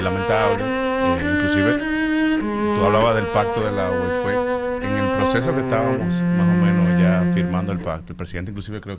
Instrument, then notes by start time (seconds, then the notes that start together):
cello
0.00 A#3
0.59 C4
1.21 D4
1.79 D#4
2.41 G#3
3.02 A#3
3.62 B3
4.81 C4
5.39 C3
5.99 F3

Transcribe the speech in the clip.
lamentable. Eh, inclusive, tú hablabas del pacto del agua y fue en el proceso que estábamos más o menos ya firmando el pacto. El presidente inclusive creo